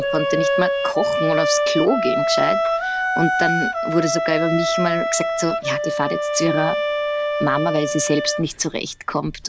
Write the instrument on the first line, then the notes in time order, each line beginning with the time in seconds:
clarinet
0.00 C#5
0.94 D5
1.87 E5
2.80 F#5
3.73 E5
5.62 D5